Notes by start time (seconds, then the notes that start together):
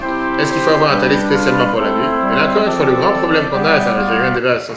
0.00 C3 E4 G4 C5
0.89 G3 D4 B4
1.31 F4
1.75 A3 C4 E4 C5
2.21 G3
2.64 F3 A4 D5
3.51 G3 B3 G4
3.95 F4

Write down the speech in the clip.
Est-ce qu'il faut avoir un talit spécialement pour la nuit? Mais là, encore une fois, le grand problème qu'on a, j'ai eu un débat sur